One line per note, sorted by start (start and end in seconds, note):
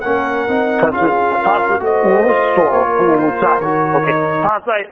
0.00 0.48 A#3
0.00 0.48 C#4
0.00 0.91 A#4
0.00 0.90 F#5
0.48 0.92 C4
0.48 0.91 D#4
0.91 1.79 C#4
0.91 1.79 F4
0.91 1.37 G#4
0.91 1.83 F5
1.38 1.83 A#4
1.79 2.69 A3
1.79 2.24 F#4
1.79 2.69 C5
1.79 2.71 D#5
2.27 3.61 F4
2.69 3.58 A#3
2.69 4.48 A#4
2.69 3.16 C#5
3.18 3.60 C5
3.58 4.48 D#3
3.58 4.04 F#4
3.58 4.49 C#5
4.04 4.49 D#4